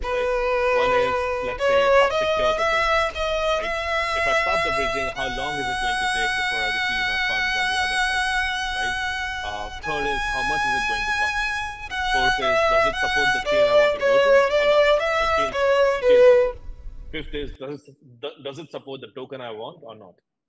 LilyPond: \new Staff \with { instrumentName = "violin" } { \time 4/4 \tempo 4 = 116 b'2. cis''4 | dis''4 e''4 dis''4 e''4~ | e''2 fis''2~ | fis''1~ |
fis''2. gis''4~ | gis''2. fis''4 | e''4 fis''4 d''4 cis''4 | d''4 e''4 cis''4 b'4 | }